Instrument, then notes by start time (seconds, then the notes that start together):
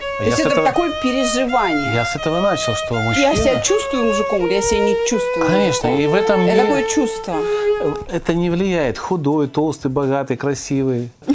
violin
0.00 C#5
0.73 D#5
1.48 F5
2.17 D#5
2.92 F5
3.28 D#5
3.66 C#5
4.39 A#4
5.10 B4
5.81 A4
7.31 G#4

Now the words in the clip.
То я, есть это этого, такое переживание. я с этого начал, что мужчина... Я себя чувствую мужиком или я себя не чувствую Конечно, мужиком? и в этом Это не- такое чувство. Это не влияет. Худой, толстый, богатый, красивый,